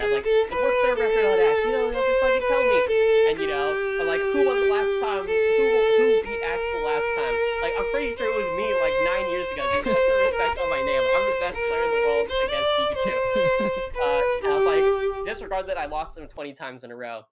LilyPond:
\new Staff \with { instrumentName = "violin" } { \time 4/4 \tempo 4 = 125 gis'8 a'8 b'4 a'2 | c''4 b'4 a'4 g'4~ | g'2. a'4~ | a'4 ais'2.~ |
ais'4 c''2. | cis''8 c''4 ais'8 c''2 | ais'4. c''8 d''4 c''4~ | c''4 b'4 g'2 | }